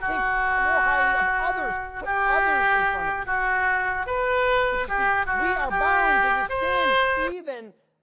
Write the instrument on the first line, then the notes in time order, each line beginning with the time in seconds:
oboe
0.00 F#4
2.05 G4
3.25 F#4
4.06 B4
4.88 G4
5.26 F#4
5.69 G4
6.49 C5